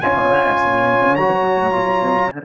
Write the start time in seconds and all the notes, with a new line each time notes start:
0.00 C#4 F4 C#5 G#5
1.15 F#3 F#4 A#5
1.72 F4